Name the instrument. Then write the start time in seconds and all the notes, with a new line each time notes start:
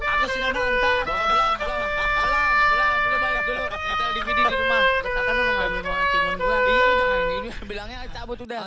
oboe
0.00 D5
0.27 C5
0.54 B4
1.05 E5
1.59 D5
3.71 D#5
4.26 D5
4.50 C5
5.03 B4
5.84 C#5
6.39 B4